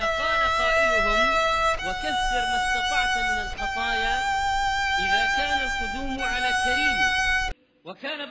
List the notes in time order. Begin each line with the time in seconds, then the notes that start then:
0.00 E5
1.78 F#5
3.57 G5
6.17 F#5